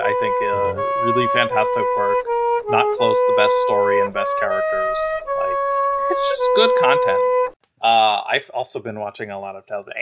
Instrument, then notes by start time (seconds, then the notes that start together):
saxophone
0.00 B4
0.74 C#5
1.48 B4
2.24 A#4
2.62 G#4
2.96 B4
4.13 C#5
4.47 D#5
5.24 C#5
6.36 B4